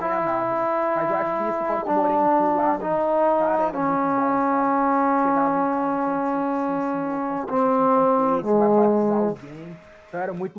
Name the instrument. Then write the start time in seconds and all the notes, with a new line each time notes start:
trombone
0.00 E4
1.85 D4
2.81 D#4
3.72 C#4
7.48 C4
8.42 G#3